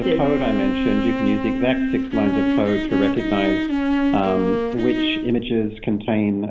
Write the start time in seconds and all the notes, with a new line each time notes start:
0.00 C4
2.11 C#4
2.66 D#4
2.89 C#4
3.17 D#4
3.68 C#4
4.24 A#3
4.77 D#4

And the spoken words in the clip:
of is, code I mentioned, you can use the exact six lines of code to recognize um, which images contain